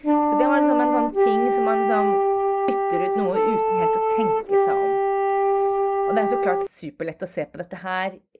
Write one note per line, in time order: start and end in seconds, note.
0.00 1.11 D4
1.12 3.31 G4
3.31 4.42 A4
4.46 6.67 G4